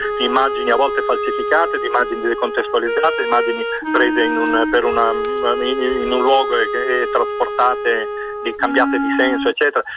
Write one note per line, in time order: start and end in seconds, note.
0.00 2.84 G#4
2.84 3.79 A#4
3.82 4.77 D#4
4.78 8.59 G#4
8.59 9.53 C#4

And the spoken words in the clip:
di immagini a volte falsificate, di immagini decontestualizzate, immagini prese in un, una, in un luogo e, e trasportate di, cambiate di senso, eccetera.